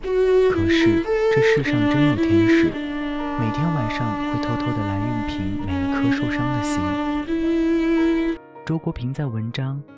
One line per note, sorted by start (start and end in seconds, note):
0.04 0.54 F#4
0.54 1.04 E4
1.04 1.58 A4
1.65 2.16 D4
2.16 2.71 E4
2.73 5.68 D4
5.68 6.18 C#4
6.18 7.26 D4
7.27 8.35 E4